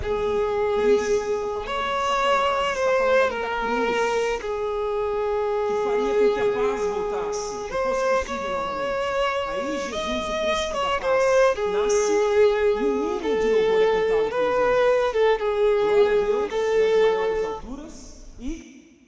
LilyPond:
\new Staff \with { instrumentName = "violin" } { \time 4/4 \tempo 4 = 109 gis'2. cis''4~ | cis''4 c''4 ais'2 | gis'1~ | gis'2 c''4 cis''4~ |
cis''2 dis''4. cis''8 | c''4 gis'2. | a'2 b'4. a'8 | gis'2 a'2 | }